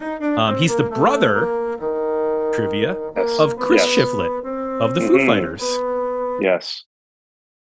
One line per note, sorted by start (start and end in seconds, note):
0.00 0.20 D#4
0.20 0.42 D4
0.46 0.67 C4
0.67 0.89 A#3
0.90 1.33 A3
1.33 1.78 A#3
1.79 3.12 D#3
3.14 3.56 A#3
3.56 4.42 B3
4.42 5.53 C4
5.58 6.43 B3